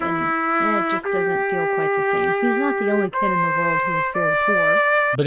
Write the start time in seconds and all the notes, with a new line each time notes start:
0.00 E4
1.04 G4
3.13 C5
4.14 D5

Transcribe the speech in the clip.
and it just doesn't feel quite the same. He's not the only kid in the world who is very poor. But